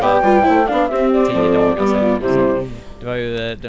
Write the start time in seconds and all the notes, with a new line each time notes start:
0.00 B3 G4 D5 G5
0.22 G3 F4 B4
0.42 E4 C5
0.48 A3
0.66 B3 D4 D5 F5
0.87 C4 G4 E5
1.12 D5
1.33 F3 A4
1.75 G3 B3 G4
2.00 F4
2.20 C3 G3 E4 C5